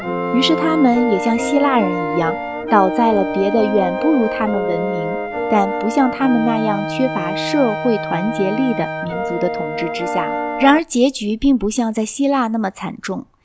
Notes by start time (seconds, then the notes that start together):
0.00 F3 C4 A4 F5
0.90 A#3 D4 A#4
1.35 C4 D#4
1.76 D4 F4
2.23 A#3 D4
2.63 D#4 G5
3.11 D4
3.56 C4 C5
3.98 A#3
4.44 G#3 F5
5.30 A#3 D4 A#4
6.19 D#3 D#4 G5
9.08 A#3 F5
9.97 D4